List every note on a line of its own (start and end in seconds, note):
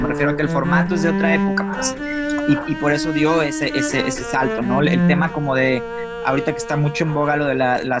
0.00 0.42 D3
0.45 0.64 E3
0.64 0.86 F3
0.86 1.74 G3
1.75 1.97 C4
1.97 2.62 D4
2.62 3.69 D#4
3.69 3.91 D4
3.93 4.15 C4
4.19 4.40 A#3
4.40 4.62 A3
4.63 4.83 G3
4.83 5.26 F3
5.27 7.87 A#3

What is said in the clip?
me refiero a que el formato es de otra época, pues, y, y por eso dio ese, ese, ese salto, ¿no? El tema como de ahorita que está mucho en boga lo de la,